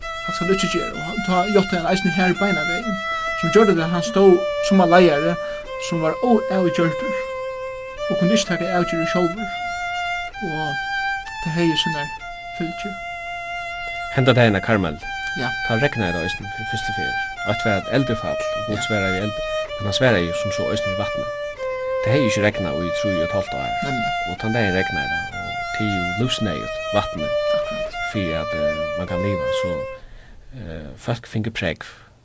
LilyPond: \new Staff \with { instrumentName = "violin" } { \time 4/4 \tempo 4 = 64 e''4 f''4 g''8 f''8 e''4 | d''2 c''2~ | c''8 d''8 e''4 f''4 g''4 | a''4 f''2. |
g''4 gis''8 g''4 f''8 dis''4 | f''8 dis''8 d''2 c''4 | d''4 f''4 g''4 f''4 | dis''4 d''8 dis''16 f''16 d''4 c''4 | }